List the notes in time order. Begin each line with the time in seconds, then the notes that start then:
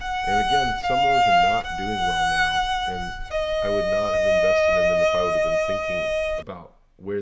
0.00 F#5
0.83 F5
1.63 F#5
3.30 D#5